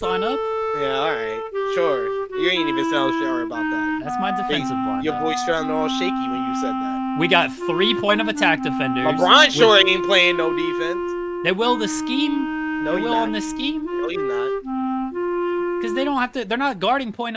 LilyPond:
\new Staff \with { instrumentName = "clarinet" } { \time 4/4 \tempo 4 = 119 a'2. g'4~ | g'8 fis'8 e'2 dis'4 | b4 c'4 b4 c'4~ | c'2. f'4 |
dis'8 d'8 c'2 f'4~ | f'2. dis'4~ | dis'2.~ dis'8 f'8 | g'4 c'4 f'2 | }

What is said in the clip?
lineup. Yeah, all right, sure. You ain't even sound sure about that. That's my defensive lineup. Your voice sounded all shaky when you said that. We got three point of attack defenders. LeBron with- sure ain't playing no defense. They will the scheme. No, they he's will not. on the scheme No, he's not. Because they don't have to. They're not guarding point